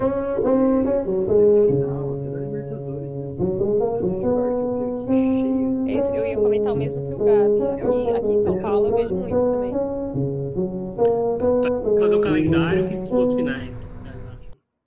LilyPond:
\new Staff \with { instrumentName = "tuba" } { \time 4/4 \tempo 4 = 142 cis'4 c'4 cis'8 fis8 gis4 | cis1 | fis8 gis8 ais8 fis8 b2 | c'2 cis'4 gis4 |
cis4 gis4 cis'8 b8 ais8 gis8 | fis8 gis8 ais8 fis8 b4 cis'4 | cis4 fis4 ais4 b4 | gis4 dis8 e8 fis4 b4 | }